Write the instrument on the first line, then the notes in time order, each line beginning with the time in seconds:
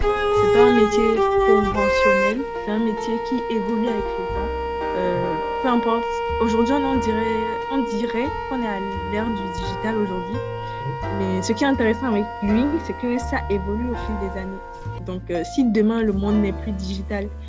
violin
0.01 G#4
1.16 G4
1.74 C5
2.36 A#4